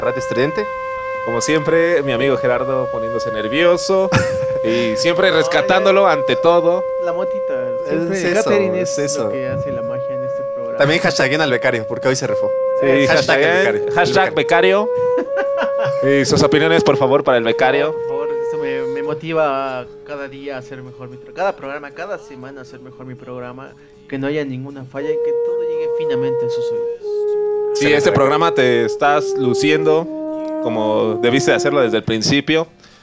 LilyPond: \new Staff \with { instrumentName = "horn" } { \time 4/4 \tempo 4 = 60 c''2 cis''2 | c''1~ | c''16 cis''2.~ cis''8.~ | cis''16 c''4 gis'4 ais'8 b'8 cis''8.~ |
cis''16 gis'4 ais'2 gis'8.~ | gis'1~ | gis'4 ais'2 gis'4~ | gis'4 g'4 dis'4 f'4 | }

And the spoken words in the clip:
Radio Estridente. Como siempre, mi amigo Gerardo poniéndose nervioso y siempre rescatándolo ante todo. La motita. Siempre Es eso, Catherine es, es eso. lo que hace la magia en este programa. También hashtaguen al becario, porque hoy se rifó. Sí, Eh, hashtag, el becario, el hashtag becario. Y sus opiniones, por favor, para el No, becario. por favor, eso me, me motiva cada día a hacer mejor mi programa. Cada programa, cada semana a hacer mejor mi programa. Que no haya ninguna falla y que todo llegue finamente a sus oídos. Sí, este programa te estás luciendo como debiste de hacerlo desde el principio.